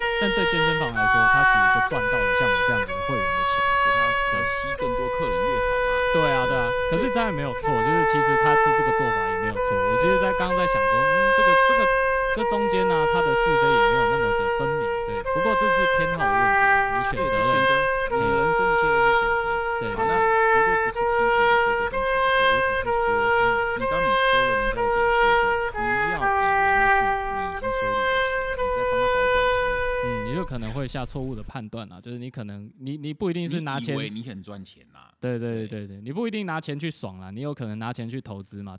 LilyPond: \new Staff \with { instrumentName = "oboe" } { \time 4/4 \tempo 4 = 63 ais'4 fis'4 b'4 cis''4~ | cis''4 b'2. | a'2 b'4 c''4~ | c''4 ais'2. |
c''4 g'4 c''4 ais'4~ | ais'4 a'4 ais'4 c''4 | ais'4 c''4 ais'4 gis'8 g'8~ | g'4 c''4 b'2 | }